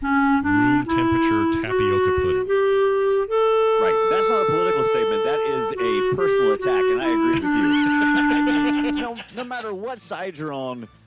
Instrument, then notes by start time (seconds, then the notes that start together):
clarinet
0.02 C#4
0.42 D4
0.85 E4
1.66 F#4
2.45 G4
3.28 A4
5.75 F#4
6.16 G4
6.58 F#4
7.00 E4
7.40 D4